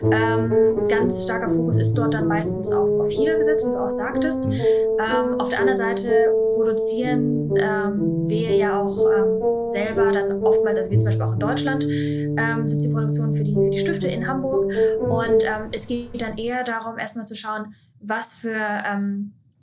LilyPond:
\new Staff \with { instrumentName = "tuba" } { \time 4/4 \tempo 4 = 124 a,4 a8 gis8 fis4 e8 a,8 | d8 e8 fis8 gis4 a4 b8~ | b8 c'4 a4 b4 g8~ | g8 a2 d4 g8~ |
g8 e4 g4 a4 ais8~ | ais8 g4 a4 a,4 d8~ | d1 | g4 fis4 g8 a8 b8 a8 | }